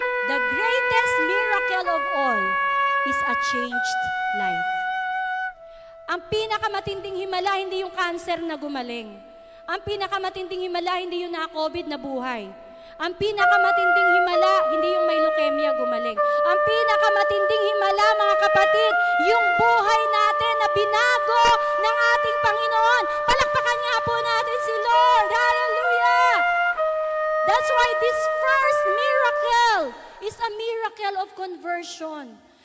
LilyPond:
\new Staff \with { instrumentName = "trumpet" } { \time 4/4 \tempo 4 = 65 b'2 cis''2 | fis''2 e''2~ | e''1~ | e''2~ e''8 f''4 dis''8~ |
dis''4. d''2 dis''8~ | dis''8 f''4 d''2~ d''8~ | d''2. dis''4 | f''4 dis''2 d''4 | }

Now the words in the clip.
The greatest miracle of all is a changed life. Ang pinakamatinding himala, hindi yung cancer na gumaling. Ang pinakamatinding himala, hindi yung na-COVID na buhay. Ang pinakamatinding himala, hindi yung may leukemia gumaling. Ang pinakamatinding himala, mga kapatid, yung buhay natin na binago ng ating Panginoon. Palakpakan nga po natin si Lord. Hallelujah! That's why this first miracle is a miracle of conversion.